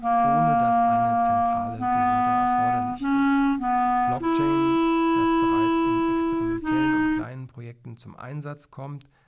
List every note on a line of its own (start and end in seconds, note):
0.00 1.78 A#3
1.78 2.98 B3
2.99 3.58 C#4
3.58 4.18 B3
4.20 6.60 E4
6.60 7.20 D#4